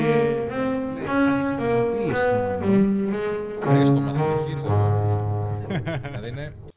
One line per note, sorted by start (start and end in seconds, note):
0.00 0.49 A#3
0.49 1.01 C4
1.07 1.58 C#4
1.58 2.10 A#3
2.11 2.61 B3
2.61 3.12 G3
3.12 3.63 G#3
3.64 4.16 C#3
4.16 4.67 D#3
4.67 5.70 G#2